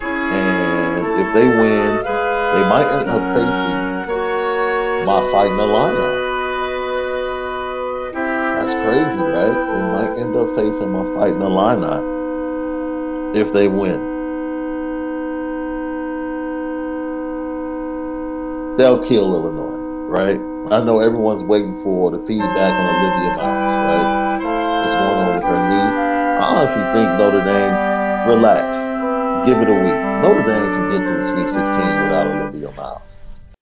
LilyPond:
<<
  \new Staff \with { instrumentName = "flute" } { \time 4/4 \tempo 4 = 59 cis''4. dis''8 f''4 fis''4~ | fis''4 dis''2. | e''8 fis''8 g''4 fis''2~ | fis''1~ |
fis''1~ | fis''2 a''4 g''4 | f''4 g''8 f''8 e''4 d''4 | e''2 d''8 c''8 b'4 | }
  \new Staff \with { instrumentName = "oboe" } { \time 4/4 gis'4 a'4 b'4 ais'4 | cis''4 b'2. | g'8 a'8 b'2.~ | b'1~ |
b'1~ | b'2 c''4 b'4 | c''4 g'2.~ | g'4 a'2 g'4 | }
  \new Staff \with { instrumentName = "clarinet" } { \time 4/4 e'4. fis'8 gis'4 cis'4 | fis'1 | e'2 dis'2~ | dis'1~ |
dis'1~ | dis'2. e'4~ | e'4 d'4 c'4 b4 | c'2 d'2 | }
  \new Staff \with { instrumentName = "bassoon" } { \time 4/4 cis'4 a4 gis4 fis4 | ais4 b2. | c'4 b8 a8 b2~ | b1~ |
b1~ | b2 fis4 g4 | a4 b4 c'4 g4 | c'8 b8 a8 g8 fis4 g4 | }
>>